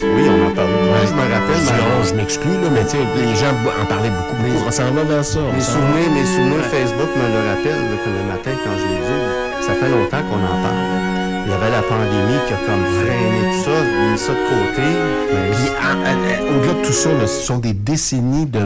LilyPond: <<
  \new Staff \with { instrumentName = "violin" } { \time 4/4 \tempo 4 = 110 a'4 d''4 e''2 | fis''1~ | fis''2 e''4 a''4 | gis''2.~ gis''8 ais''8~ |
ais''8 gis''2 fis''4.~ | fis''2 gis''2 | ais''4 gis''4 fis''2 | f''4 dis''2 cis''4 | }
  \new Staff \with { instrumentName = "violin" } { \time 4/4 e'4 a'4 b'4 a'4~ | a'1~ | a'2~ a'8 b'8 cis''4~ | cis''2.~ cis''8 dis''8~ |
dis''4. cis''8 b'8 ais'4.~ | ais'4 cis''4 dis''4 cis''4~ | cis''4. b'8 ais'4 gis'4~ | gis'4 ais'4 gis'2 | }
  \new Staff \with { instrumentName = "viola" } { \time 4/4 cis'4 d'2 cis'4 | d'1~ | d'2 cis'4 fis'4 | f'2.~ f'8 fis'8~ |
fis'4. f'4 cis'4.~ | cis'4 fis'2 f'4 | fis'4 f'4 fis'4 dis'4 | cis'4. c'16 ais16 c'4 f'4 | }
  \new Staff \with { instrumentName = "cello" } { \time 4/4 g4 fis4 g4 a4 | d1 | d'2 a8 gis8 fis4 | cis'2~ cis'8 ais4 dis'8~ |
dis'8 b4 cis'4 fis4.~ | fis4 ais4 b4 cis'4 | fis4 cis'4 dis'4 c'4 | cis'4 fis4 gis4 cis4 | }
>>